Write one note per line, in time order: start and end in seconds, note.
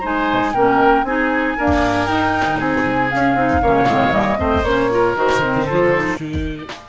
0.00 0.55 G#3
0.00 0.54 D#4
0.00 0.51 C5
0.00 0.54 G#5
0.54 1.03 A#3
0.54 1.06 C#4
0.54 1.05 A#4
0.54 1.04 G5
1.03 1.54 C4
1.03 1.57 D#4
1.03 1.57 G#4
1.03 2.06 G#5
1.57 2.07 A#3
1.57 2.09 D4
1.57 2.58 A#4
2.06 3.09 D#4
2.06 2.60 D#4
2.06 2.58 G5
2.58 3.11 C4
2.58 3.61 G#4
2.58 3.11 G#5
3.11 3.36 C#4
3.11 3.35 C#4
3.11 4.13 F5
3.35 3.60 C4
3.35 3.62 D#4
3.61 3.86 A#3
3.61 3.87 C#4
3.61 4.38 C#5
3.86 4.11 G#3
3.86 4.12 C4
4.11 4.37 G3
4.11 4.37 A#3
4.11 4.64 D#5
4.37 4.63 A3
4.37 4.63 C4
4.37 4.90 C5
4.63 5.14 A#3
4.63 4.90 C#4
4.63 5.15 C#5
4.90 5.15 F4
4.90 5.65 A#4
5.15 5.67 D#3
5.15 5.41 F#4
5.15 6.17 C5
5.42 5.67 C4
5.65 6.17 F3
5.65 5.93 F4
5.65 6.16 A4
5.93 6.17 D#4